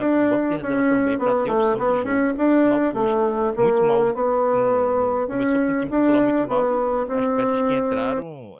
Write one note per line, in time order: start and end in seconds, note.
0.00 0.59 D4
0.62 1.18 C#4
1.18 1.47 B3
1.47 1.76 A3
1.78 2.03 B3
2.03 2.33 C#4
2.37 2.94 D4
2.94 3.52 A3
3.56 4.14 A#3
4.14 5.27 B3
5.27 5.86 C#4
5.90 6.48 D4
6.48 7.06 B3
7.07 8.22 C4